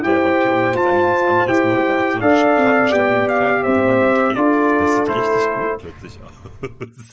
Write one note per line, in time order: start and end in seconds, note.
0.00 0.72 E4
0.00 0.75 G4
0.00 2.20 C5
0.00 0.75 G5
0.73 1.45 F4
0.73 1.47 F4
0.73 1.47 A5
1.47 2.20 E4
1.47 2.20 G4
1.47 2.20 G5
2.20 2.56 D4
2.20 2.89 A4
2.20 3.62 D5
2.20 2.91 F5
2.56 2.92 C4
2.89 3.64 B3
2.89 4.34 G4
2.89 3.28 G5
3.28 3.63 F5
3.62 4.36 C4
3.62 4.35 C5
3.62 4.34 E5
4.34 5.08 D4
4.34 5.07 F4
4.34 5.81 A4
4.34 5.06 D5
5.07 5.80 A3
5.07 5.79 E4
5.07 5.80 C5